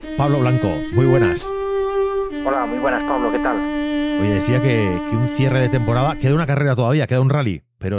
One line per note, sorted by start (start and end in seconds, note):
0.03 0.92 D#4
0.92 1.38 F4
1.42 2.30 G4
2.30 6.46 D4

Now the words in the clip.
Pablo Blanco, muy buenas. Hola, muy buenas, Pablo, ¿qué tal? Oye, decía que, un cierre de temporada, queda una carrera todavía, queda un rally, pero